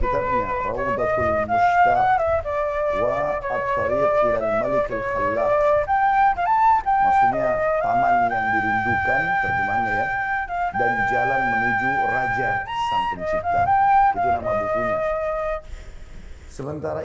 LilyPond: \new Staff \with { instrumentName = "flute" } { \time 4/4 \tempo 4 = 123 b'4. cis''8 dis''4 f''4 | fis''8 e''8 d''2 cis''4 | d''4 e''8 d''8 cis''4 d''4 | g''4 f''16 a''8. g''4 dis''4 |
f''4 g''2.~ | g''4. f''8 g''2~ | g''2 ais''4 dis''8 f''8 | g''4 f''8 dis''2~ dis''8 | }